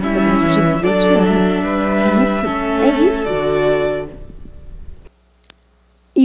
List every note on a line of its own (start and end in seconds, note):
0.00 0.40 G3
0.00 0.81 C#4
0.00 0.82 E4
0.00 0.82 E5
0.40 0.81 E3
0.82 1.62 F#3
0.82 2.44 D4
0.82 1.63 A4
0.82 1.23 D5
1.25 3.24 E5
1.62 2.43 G3
1.62 2.43 B4
2.43 3.26 A3
2.43 3.25 C#4
2.43 4.05 A4
3.24 4.08 D3
3.24 4.06 F#4
3.24 4.05 D5